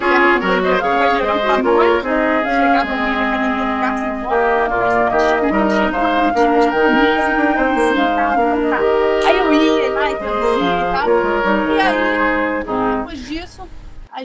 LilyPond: <<
  \new Staff \with { instrumentName = "flute" } { \time 4/4 \tempo 4 = 147 cis''4. dis''8 f''4 dis''4 | cis''4 dis''4 f''4 dis''4~ | dis''2.~ dis''8 d''8~ | d''8 dis''2 f''4.~ |
f''8 g''2. f''8~ | f''4 dis''2.~ | dis''2 f''4 cis''4~ | cis''4 c''2 gis'4 | }
  \new Staff \with { instrumentName = "oboe" } { \time 4/4 gis'4 ais'8 c''8 cis''4 c''4 | ais'4 gis'2.~ | gis'2~ gis'8 g'4 f'8~ | f'8 g'8. gis'16 ais'4 c''4 ais'8~ |
ais'2~ ais'8 c''4.~ | c''8 ais'2.~ ais'8~ | ais'4 c''2 ais'4~ | ais'4 gis'2 dis'4 | }
  \new Staff \with { instrumentName = "clarinet" } { \time 4/4 f'4 fis'4 gis'4. fis'8 | f'4 dis'4 cis'4 c'4~ | c'2~ c'8 ais4.~ | ais4. dis'2 d'8~ |
d'8 dis'2.~ dis'8~ | dis'8 d'4 g'2~ g'8~ | g'4 gis'2 f'4 | dis'2. c'4 | }
  \new Staff \with { instrumentName = "bassoon" } { \time 4/4 cis'4 fis4 cis4 gis4 | ais4 c'4 cis'4 gis4~ | gis2~ gis8 ais4 ais,8~ | ais,8 dis4 g4 gis4 ais8~ |
ais8 dis4 dis'8 d'8 c'8 ais8 gis8~ | gis8 ais4 dis2~ dis8~ | dis4 gis8 ais8 f4 ais8 gis8 | g8 dis8 gis2 gis,4 | }
>>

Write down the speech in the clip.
ferro com o Roger, Rogerão Camões. Chegava alguém da academia do Carson em Copa, oh, o Carson tá te chamando, chegou uma comitiva japonesa, vim traduzir e tal, então tá. Aí eu ia lá e traduzia e tal. E aí, depois disso, a